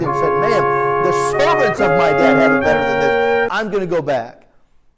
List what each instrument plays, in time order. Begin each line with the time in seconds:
0.00 tuba C#3, trombone F4, horn G#4, trumpet C#5
1.32 trombone F#4, trumpet D#5
1.76 tuba C#4, trombone G#4, horn C#5, trumpet F5
2.18 tuba C4
2.61 tuba A#3, trombone A#4, trumpet G5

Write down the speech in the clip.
and said, Man, the servants of my dad have it better than this. I'm going to go back.